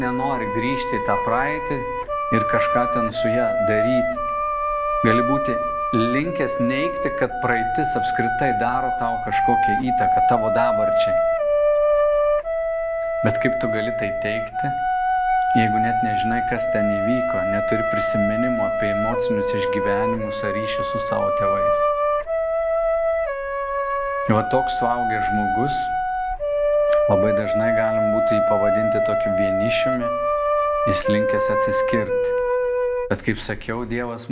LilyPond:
\new Staff \with { instrumentName = "flute" } { \time 4/4 \tempo 4 = 58 b'2 d''4 e''4 | d''2 cis''4 fis''4~ | fis''4 g''8 fis''8 e''4 d''4 | e''2 fis''2 |
e''2~ e''8 b'4 cis''8~ | cis''8 d''4 e''4 cis''4 fis''8~ | fis''4. d''4 e''4.~ | e''4 d''4 c''4 b'4 | }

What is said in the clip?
nenori grįžti į tą praeitį ir kažką ten su ją daryti. Gali būti linkęs neikti, kad praeitis apskritai daro tau kažkokią įtaką tavo dabarčiai. Bet kaip tu gali tai teikti, jeigu net nežinai, kas ten įvyko, neturi prisiminimo apie emocinius išgyvenimus ar ryšius su savo tėvais. Va toks suaugęs žmogus, labai dažnai galim būti jį pavadinti tokiu vienišiumi, jis linkęs atsiskirti. Bet kaip sakiau, Dievas